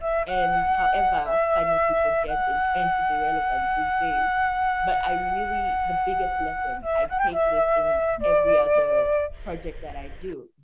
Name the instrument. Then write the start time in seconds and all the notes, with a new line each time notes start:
flute
0.00 E5
0.27 F#5
1.24 E5
2.27 F#5
6.82 E5
7.09 F#5
7.19 G5
7.32 E5
8.20 D5